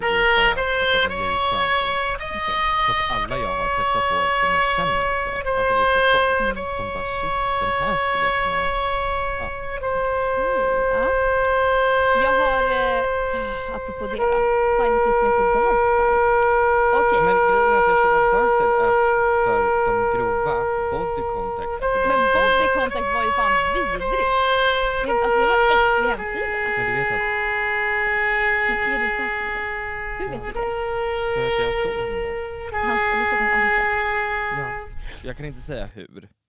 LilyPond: \new Staff \with { instrumentName = "oboe" } { \time 4/4 \tempo 4 = 55 ais'8 c''8 cis''4 dis''4 cis''4~ | cis''4 c''4 cis''2~ | cis''4 c''2.~ | c''4 ais'2.~ |
ais'1 | c''4 cis''4 c''4 ais'4 | gis'1 | ais'2 gis'2 | }